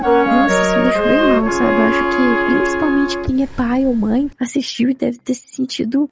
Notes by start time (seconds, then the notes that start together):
0.00 A#3 C#4 C#5 F#5
0.25 G#3 F5
0.46 F#3 A#4 D#5
0.93 G#3 G#4 C5
1.17 F#4
1.40 C#3 F4 G#4 C#5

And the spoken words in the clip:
Né? E nossa, isso me deixou bem mal, sabe? Eu acho que principalmente quem é pai ou mãe assistiu e deve ter se sentido